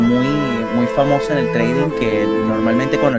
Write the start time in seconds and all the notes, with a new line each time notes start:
0.00 G#3 E4 B4 E5
0.62 A3 C5
0.96 A4
1.26 E3 B4
1.59 G#4
1.76 D4
1.88 A2 C4 E4 A4
2.53 A3 C5